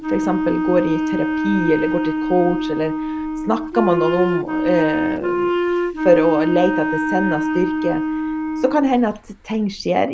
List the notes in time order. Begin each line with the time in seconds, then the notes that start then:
0.00 D#4
3.72 F4
4.44 D#4
5.20 F4
5.93 D#4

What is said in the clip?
f.eks. går i terapi eller går til coach, eller snakker man noen om eh, for å lete etter sinna styrke, så kan det hende at ting skjer